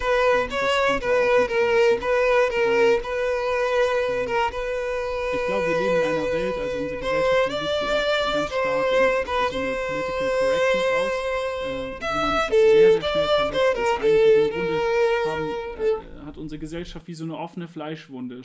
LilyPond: \new Staff \with { instrumentName = "violin" } { \time 4/4 \tempo 4 = 120 b'4 cis''4 b'4 ais'4 | b'4 ais'4 b'2~ | b'8 ais'8 b'2.~ | b'2 c''4 d''4~ |
d''4 c''4. b'8 c''4~ | c''1 | e''4 a'4 d''4 c''8 ais'8 | a'4 ais'2~ ais'8 a'8 | }